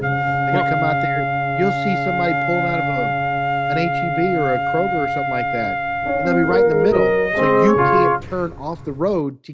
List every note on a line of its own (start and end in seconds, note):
0.00 6.04 C#3
0.00 7.34 C#4
0.00 6.46 G#4
0.00 6.92 F5
6.05 6.23 C#4
6.23 6.45 C4
6.46 6.69 A#3
6.46 7.32 A#4
6.69 6.91 G#3
6.92 7.34 F#3
6.92 7.66 D#5
7.33 7.75 G#3
7.33 7.77 C4
7.33 8.19 G#4
7.66 8.20 C#5
7.75 8.19 C#3
7.75 8.21 F4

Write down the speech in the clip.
They're Well- gonna come out there. You'll see somebody pulling out of a an HEB or a Kroger or something like that, and they'll be right in the middle, so you can't turn off the road to